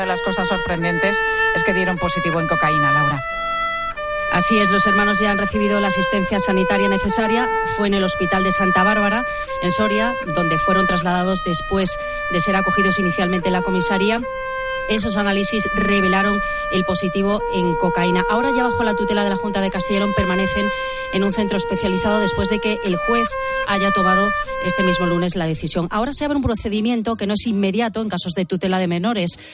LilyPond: \new Staff \with { instrumentName = "oboe" } { \time 4/4 \tempo 4 = 76 ais'4 a'4. cis''8 d''4 | e''4 d''2 c''4 | b'4 a'4 d''2 | c''4 d''4 dis''4 d''4~ |
d''4 ais'4 c''4 d''4~ | d''2 ais'2~ | ais'4 c''2 ais'4~ | ais'4 d''8 c''8 d''4 c''4 | }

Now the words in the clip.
de las cosas sorprendentes, es que dieron positivo en cocaína, Laura. Así es, los hermanos ya han recibido la asistencia sanitaria necesaria. Fue en el Hospital de Santa Bárbara, en Soria, donde fueron trasladados después de ser acogidos inicialmente en la comisaría esos análisis revelaron el positivo en cocaína. Ahora ya bajo la tutela de la Junta de Castellón permanecen en un centro especializado después de que el juez haya tomado este mismo lunes la decisión. Ahora se abre un procedimiento que no es inmediato en casos de tutela de menores.